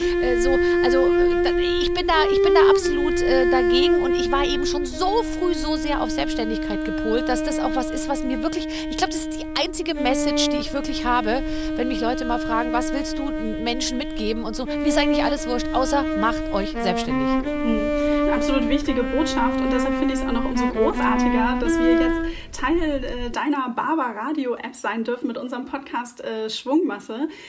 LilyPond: \new Staff \with { instrumentName = "viola" } { \time 4/4 \tempo 4 = 86 f'2. g'4 | f'2. dis'4~ | dis'1~ | dis'2~ dis'16 d'4 dis'8.~ |
dis'1~ | dis'4 d'4 dis'2 | ais8 c'8 d'2 c'4~ | c'4. b16 a16 b4 e'4 | }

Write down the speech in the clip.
äh, so. Also da, ich bin da, ich bin da absolut äh, dagegen und ich war eben schon so früh so sehr auf Selbstständigkeit gepolt, dass das auch was ist, was mir wirklich, ich glaube, das ist die einzige Message, die ich wirklich habe, wenn mich Leute mal fragen, was willst du Menschen mitgeben und so. Mir ist eigentlich alles wurscht, außer macht euch selbstständig. Hm. Eine absolut wichtige Botschaft und deshalb finde ich es auch noch umso großartiger, dass wir jetzt Teil äh, deiner Barber Radio App sein dürfen mit unserem Podcast äh, Schwungmasse.